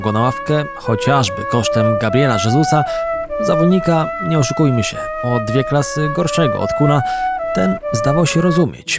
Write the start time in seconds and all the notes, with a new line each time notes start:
0.00 C#5
0.83 B4
1.25 C#5
1.62 D5
2.07 E5
2.46 F#5
2.86 E5
3.29 D5
3.69 E5
4.92 D#5
5.77 C#5
6.17 D5
6.59 E5
6.97 F#5
7.38 E5
7.82 D5
8.24 C#5